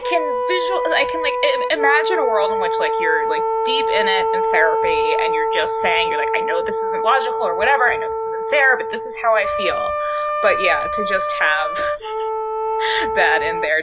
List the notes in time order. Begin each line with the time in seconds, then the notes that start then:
0.00 B4
1.72 A4
9.41 D5
11.99 A4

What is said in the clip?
can visual I can like imagine a world in which like you're like deep in it in therapy and you're just saying you're like I know this isn't logical or whatever. I know this isn't fair, but this is how I feel. But yeah, to just have that in there